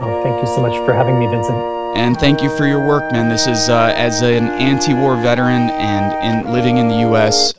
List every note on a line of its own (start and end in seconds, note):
0.00 2.11 A#3
0.00 2.14 F4
0.00 2.14 D5
0.00 2.14 A#5
2.11 3.19 D#3
2.11 4.27 D#4
2.11 6.96 A#4
2.11 4.28 G5
3.21 4.28 D#4
4.27 5.35 D4
4.27 5.35 F4
4.27 5.36 G#5
5.35 6.42 D#4
5.35 6.45 D#4
5.35 6.43 G5
6.43 7.51 A#3
6.43 7.51 D4
6.43 7.50 F5
6.98 7.51 G#4